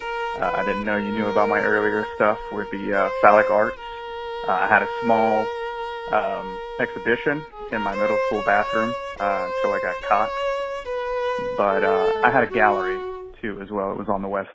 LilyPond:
\new Staff \with { instrumentName = "violin" } { \time 4/4 \tempo 4 = 144 ais'4 b'4 ais'2~ | ais'2. c''4~ | c''4 ais'2.~ | ais'1~ |
ais'2 gis'8 ais'8 c''4 | cis''2 c''2 | cis''2 b'2 | a'2 fis'2 | }